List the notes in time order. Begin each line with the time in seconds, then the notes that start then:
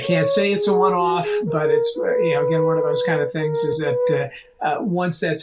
0.00 C#5
0.48 G#4
0.97 F#4
1.21 G#4
1.46 A#4
1.94 B4
3.36 A#4
3.82 B4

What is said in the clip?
can't say it's a one-off, but it's uh, you know again one of those kind of things is that uh, uh, once that's